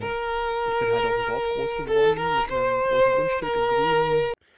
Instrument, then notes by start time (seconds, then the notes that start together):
violin
0.00 A#4
1.87 A4
2.16 A#4
2.49 C5
3.41 A#4